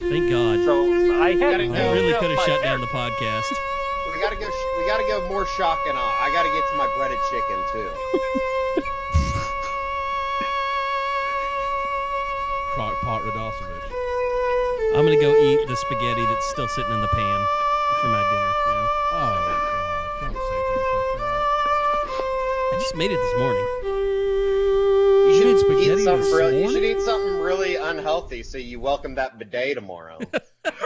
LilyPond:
\new Staff \with { instrumentName = "viola" } { \time 4/4 \tempo 4 = 68 f'2 ais'8 c''8 cis''4~ | cis''4 c''4 cis''2~ | cis''4 c''4 cis''2~ | cis''2.~ cis''8. b'16~ |
b'8. a'4 cis''4 d''4~ d''16~ | d''2. c''4 | d''4 c''4 b'4 g'4~ | g'1 | }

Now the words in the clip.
Thank God. So I had Gotta go. I really could have my shut down the podcast. We gotta go. sh- We gotta go more shock and awe. I gotta get to my breaded chicken too. Crock pot Radosevich. I'm going to go eat the spaghetti that's still sitting in the pan for my dinner now. Oh God! Don't say things like that. I just made it this morning. You You made spaghetti eat something this real- You should morning? eat something really unhealthy so you welcome that bidet tomorrow.